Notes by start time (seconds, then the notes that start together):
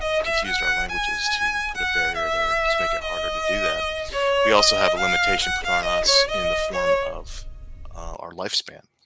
0.00 D#5
0.25 E5
0.45 F#5
0.88 G#5
1.74 F#5
2.14 E5
3.01 D#5
4.12 C#5
4.55 D#5
4.97 F5
5.41 F#5
5.64 F5
5.82 D#5
6.06 C#5
6.28 D#5
6.72 C#5